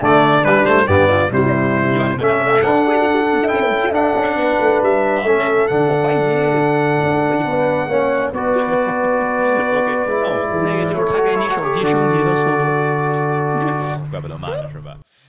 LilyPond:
<<
  \new Staff \with { instrumentName = "trumpet" } { \time 4/4 \tempo 4 = 137 d''4 b'8 c''8 d''4 c''4~ | c''4 e''4 fis''2 | g''4 fis''2 e''4~ | e''4 fis''2.~ |
fis''2. d''4~ | d''1~ | d''4 cis''2 d''4~ | d''1 | }
  \new Staff \with { instrumentName = "horn" } { \time 4/4 d'2 g'8 f'8 e'4~ | e'4 a'2.~ | a'2 b'2 | a'1~ |
a'4 b'4 cis''4 b'4~ | b'1 | gis'4 a'2.~ | a'1 | }
  \new Staff \with { instrumentName = "trombone" } { \time 4/4 a4 g8 a8 b4 g4~ | g4 cis'4 d'2 | e'4 d'2. | cis'4 d'2.~ |
d'2 cis'4 fis'4~ | fis'2. e'4~ | e'4. fis'8 e'16 fis'16 g'8 fis'4~ | fis'1 | }
  \new Staff \with { instrumentName = "tuba" } { \time 4/4 d4 g4 g,4 c4~ | c4 a4 d'2 | cis'4 d'8 cis'8 b8 a8 g4 | a4 d2. |
d'4 b4 ais4 b4~ | b2. gis4 | e4 a2 d4~ | d1 | }
>>